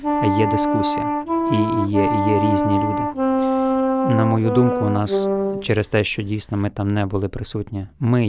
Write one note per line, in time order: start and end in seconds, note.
0.00 1.24 D4
1.24 1.86 E4
1.89 3.13 D4
3.13 4.38 C4
4.41 5.01 B3
5.01 5.64 G3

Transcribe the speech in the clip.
є дискусія і є, і є різні люди. На мою думку, у нас через те, що дійсно ми там не були присутні, ми